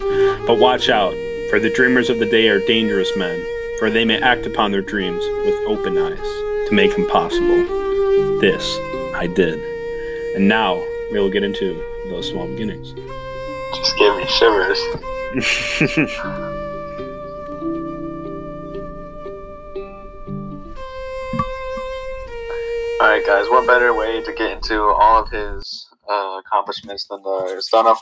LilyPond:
\new Staff \with { instrumentName = "viola" } { \time 4/4 \tempo 4 = 78 g'8 gis'8 ais'2.~ | ais'2~ ais'8 gis'4 g'8 | gis'4. f'8 g'4 c''4 | ais'1~ |
ais'4 c''2 ais'8 c''8 | d''1~ | d''2. c''4~ | c''4 ais'2. | }